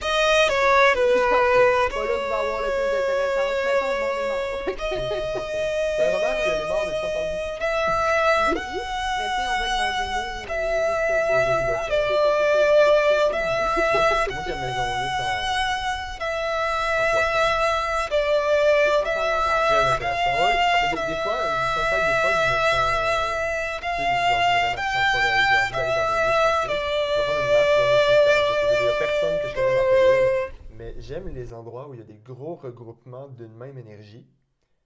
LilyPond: \new Staff \with { instrumentName = "violin" } { \time 4/4 \tempo 4 = 63 dis''8 cis''8 b'4 cis''2~ | cis''4 dis''2. | e''4 fis''2 e''4~ | e''8 d''4. e''4 fis''4~ |
fis''4 e''2 d''4 | e''4 f''4 e''2~ | e''4 f''4 g''4 e''4 | d''2. c''4 | }